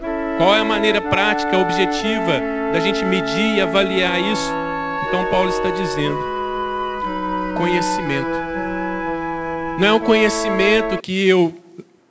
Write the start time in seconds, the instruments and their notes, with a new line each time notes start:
0.00 bassoon C#4, clarinet E4, oboe A4, flute E5
1.01 clarinet D4, bassoon D4, flute F#5
2.00 bassoon A3, clarinet C#4, flute E5
4.00 bassoon E3, oboe C#5, flute A5
5.03 bassoon D#3, clarinet F#4
6.01 bassoon G#3, oboe B4, flute B5
7.02 bassoon F#3, clarinet D#4
7.54 flute A5
8.00 bassoon E3, clarinet E4, flute G#5
8.53 bassoon F#3
9.03 bassoon E3
9.99 bassoon A3, oboe C#5, flute E5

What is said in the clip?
Qual é a maneira prática, objetiva da gente medir e avaliar isso? Então Paulo está dizendo, conhecimento. Não é um conhecimento que eu